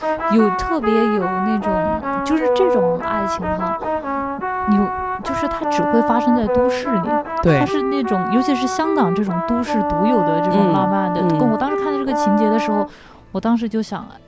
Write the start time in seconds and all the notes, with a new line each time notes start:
0.01 D#4
0.19 E4
0.38 F#4
0.82 G#4
1.21 F#4
1.62 D#4
2.01 C#4
2.39 B3
3.00 E4
3.42 D#4
3.59 E4
3.84 D#4
4.02 C#4
4.41 F#4
5.25 E4
5.62 D4
6.45 B3
6.84 E4
7.05 D4
7.25 E4
7.47 F#4
7.67 G4
8.04 F#4
8.83 G4
9.29 E4
9.66 D4
11.66 G4
12.09 D4